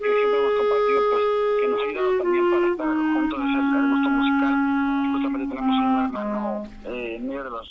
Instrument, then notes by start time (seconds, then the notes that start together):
clarinet
0.00 G#4
1.94 F#4
2.21 F4
2.76 D#4
3.36 C#4
5.56 C4
6.10 G#3